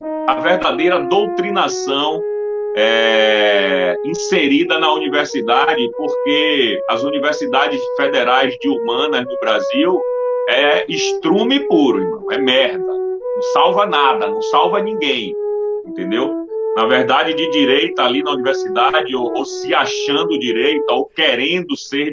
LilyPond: \new Staff \with { instrumentName = "horn" } { \time 4/4 \tempo 4 = 91 dis'4 f'4. fis'8 gis'4~ | gis'2. fis'4 | ais'4 b'4 cis''4 b'4~ | b'4 ais'4 cis''4 b'4 |
a'8 g'8 fis'8 gis'8 a'8 g'8 fis'4 | b'4 a'2 gis'4 | e'4 a'4 b'4 fis'4~ | fis'4 e'8 fis'8 gis'4 a'4 | }